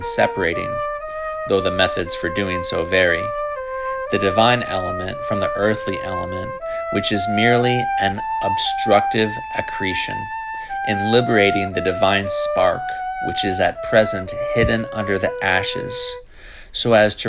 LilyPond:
\new Staff \with { instrumentName = "flute" } { \time 4/4 \tempo 4 = 118 ais'4 d''4 dis''4 d''4 | c''2 d''4 c''4 | d''4 dis''4 d''4 c''4~ | c''4 e''4 f''4 g''4 |
a''4 g''4 a''2~ | a''4 g''4 f''4 e''4 | d''4 fis''2 e''4 | d''4 cis''4 b'2 | }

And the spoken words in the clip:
separating, though the methods for doing so vary, the divine element from the earthly element, which is merely an obstructive accretion, in liberating the divine spark, which is at present hidden under the ashes, so as to